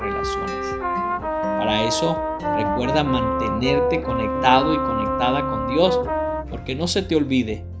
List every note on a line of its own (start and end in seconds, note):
0.00 0.81 G4
0.81 1.21 F4
1.22 2.41 D#4
2.41 2.81 D4
2.83 3.03 D#4
3.04 3.62 C4
3.62 4.02 B3
4.02 5.83 C4
5.85 6.05 B3
6.05 6.45 D#4